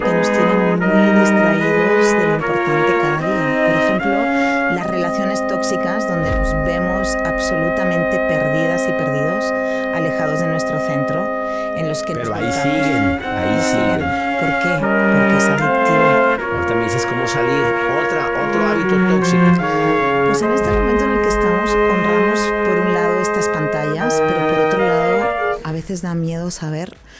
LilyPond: <<
  \new Staff \with { instrumentName = "trumpet" } { \time 4/4 \tempo 4 = 75 gis'4 dis''2 cis''4 | dis''4 f''4 dis''2~ | dis''1~ | dis''2.~ dis''8 f''8~ |
f''8 fis''4 f''4 dis''4 f''8~ | f''8 cis''2.~ cis''8~ | cis''8 f''4 dis''2~ dis''8~ | dis''2 g''4 f''4 | }
  \new Staff \with { instrumentName = "trumpet" } { \time 4/4 dis'4 ais'4 b'4 ais'4 | gis'1~ | gis'1~ | gis'1~ |
gis'2~ gis'8 ais'4 c''8~ | c''8 ais'2.~ ais'8 | c''8 cis''4 c''2~ c''8~ | c''2 dis''4. d''8 | }
  \new Staff \with { instrumentName = "horn" } { \time 4/4 b4 dis'4 gis'4 f'4 | dis'4 cis'4 c'2~ | c'1~ | c'2.~ c'8 cis'8~ |
cis'8 dis'4 cis'2 c'8~ | c'8 f'2. fis'8~ | fis'8 gis'2.~ gis'8~ | gis'2 ais'4.~ ais'16 gis'16 | }
  \new Staff \with { instrumentName = "cello" } { \time 4/4 gis4 g4 gis4 ais4 | c'4 cis'4 gis2~ | gis1~ | gis2.~ gis8 cis'8~ |
cis'8 c'4 cis'4 g4 a8~ | a8 ais2~ ais8 gis8 fis8 | f8 dis8 cis8 gis2~ gis8~ | gis2 dis4 ais4 | }
>>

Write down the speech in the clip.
que nos tienen muy distraídos de lo importante cada día. Por ejemplo, las relaciones tóxicas donde nos vemos absolutamente perdidas y perdidos, alejados de nuestro centro, en los que Pero nos ahí volcamos. siguen, ahí siguen. ¿Por qué? Porque es adictivo. Ahorita me dices cómo salir. Otra, otro hábito tóxico. Pues en este momento en el que estamos, honramos por un lado estas pantallas, pero por otro lado, a veces da miedo saber